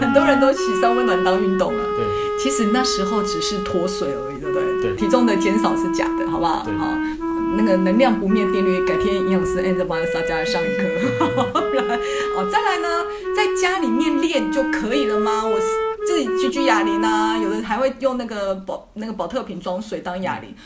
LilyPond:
\new Staff \with { instrumentName = "clarinet" } { \time 4/4 \tempo 4 = 109 cis'4 fis'2 gis'4~ | gis'1 | fis'4 e'2. | dis'4 e'2 fis'4~ |
fis'2 b'2~ | b'4 gis'2. | fis'4 e'4 dis'4 gis'4 | a'4 gis'8 fis'8 e'2 | }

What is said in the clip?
很多人都喜上温暖当运动啊。对。其实那时候只是脱水而已，对不对？对。体重的减少是假的，好不好？好，那个能量不灭定律，改天营养师 a n 再帮大家上一课。哦，再来呢，在家里面练就可以了吗？我是。自己举举哑铃啊，有的还会用那个保那个保特瓶装水当哑铃。